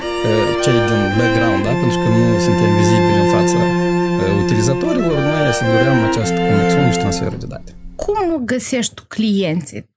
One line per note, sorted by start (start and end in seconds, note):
0.00 1.11 A#3
0.00 1.12 F4
0.00 1.10 D5
0.00 0.56 A#5
0.58 1.64 G5
1.11 1.65 C4
1.11 1.65 E4
1.11 4.84 C5
1.64 5.10 F3
1.64 5.64 F4
1.64 5.08 A5
4.84 4.98 D5
4.98 5.10 E5
5.10 5.65 A#3
5.10 5.62 D5
5.10 6.19 G5
5.62 6.20 C4
5.62 6.21 E4
5.62 5.90 C5
5.94 6.21 A#4
6.19 7.31 F3
6.19 7.31 C4
6.19 7.32 A4
6.19 7.29 F5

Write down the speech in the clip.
uh, cei din background, da? Pentru că nu suntem vizibili în fața uh, utilizatorilor, noi asigurăm această conexiune și transferul de date. Cum găsești tu clienții?